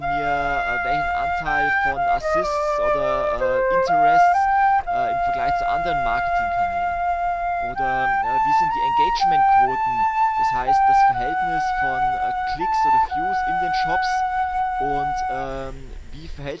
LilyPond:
\new Staff \with { instrumentName = "flute" } { \time 4/4 \tempo 4 = 124 f''2. g''4 | f''8 dis''8 d''2 c''4 | f''4 g''4 f''2~ | f''1 |
g''4 a''4 ais''4 g''4 | a''2 g''4 fis''4~ | fis''2 a''4 fis''4~ | fis''1 | }